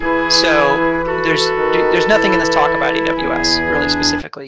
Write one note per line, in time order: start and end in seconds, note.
0.00 1.56 E3
0.00 1.03 E4
0.00 1.05 G#4
0.00 4.22 B4
1.05 2.10 F#4
1.05 3.16 A4
1.56 2.09 D#3
2.10 3.16 E3
2.10 3.68 E4
3.16 4.22 E2
3.16 4.21 G#4
3.71 4.22 D4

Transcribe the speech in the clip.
So there's there's nothing in this talk about AWS really specifically.